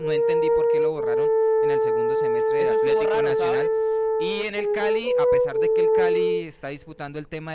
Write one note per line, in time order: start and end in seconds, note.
0.00 0.95 A#4
0.95 4.52 A4
4.55 4.78 G#4
4.78 5.02 A4
5.03 5.51 B4
5.51 6.46 A4